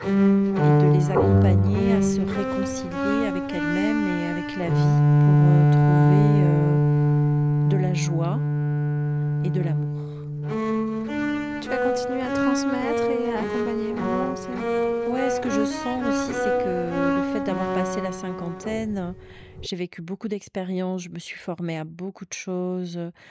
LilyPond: \new Staff \with { instrumentName = "double bass" } { \time 4/4 \tempo 4 = 103 g4 d4 g,4 g4 | c'4 cis'4 d'2 | d1~ | d1~ |
d2 a4 d'4 | b4 cis'4 ais4 gis4 | fis4 ais4 b8 cis'8 dis'8 cis'8 | b4 cis'4 fis2 | }